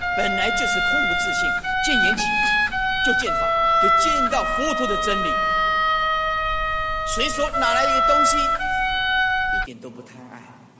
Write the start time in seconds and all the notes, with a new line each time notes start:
0.00 F5
1.63 F#5
2.17 G#5
2.70 F#5
3.25 E5
4.30 D#5
7.52 E5
8.59 F#5